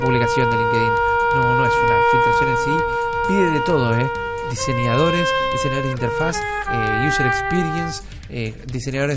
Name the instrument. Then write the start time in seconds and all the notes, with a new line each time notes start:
oboe
0.00 A#4
4.57 C5
5.98 A#4
6.32 G#4
6.65 G4